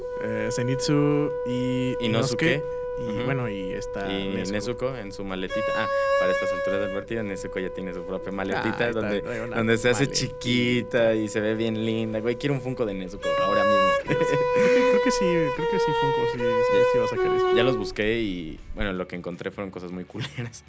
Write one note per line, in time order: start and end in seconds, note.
0.00 5.45 B4
5.49 7.04 C#5
7.04 13.22 B4
13.22 14.00 C#5
14.06 15.57 B4
15.57 16.35 A#4
16.38 17.14 B4
17.14 17.92 F#4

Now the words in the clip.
Eh, Zenitsu y Inosuke. Y bueno, y está y Nezuko. Nezuko en su maletita. Ah, para estas alturas del partido, Nezuko ya tiene su propia Ah, maletita está, donde, donde se hace maletita. chiquita y se ve bien linda. Güey, quiero un Funko de Nezuko ahora mismo. Creo, que, creo que sí, creo que sí Funko sí, Ya. sí va a sacar eso. ya los busqué y bueno, lo que encontré fueron cosas muy culeras.